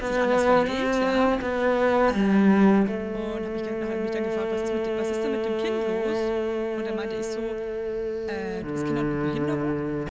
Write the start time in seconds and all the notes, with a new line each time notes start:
0.00 B3
0.66 C4
1.41 B3
2.14 G3
2.87 A3
8.62 D3